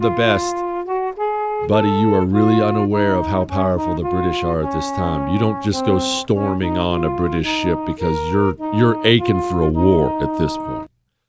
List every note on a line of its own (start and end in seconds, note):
0.00 0.84 F4
0.84 1.13 F#4
1.16 1.69 G#4
1.69 2.26 A4
2.30 2.87 F4
2.88 3.45 D#4
3.46 3.74 C#4
3.74 3.99 D#4
3.99 4.56 F4
4.57 5.69 C#4
5.69 6.26 C4
6.31 6.59 C#4
6.59 6.86 D#4
6.86 7.41 F4
7.41 7.97 D#4
7.97 8.55 A#4
8.55 9.12 D#4
9.15 9.71 F4
9.71 10.85 D#4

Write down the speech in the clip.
the best. Buddy, you are really unaware of how powerful the British are at this time. You don't just go storming on a British ship because you're you're aching for a war at this point.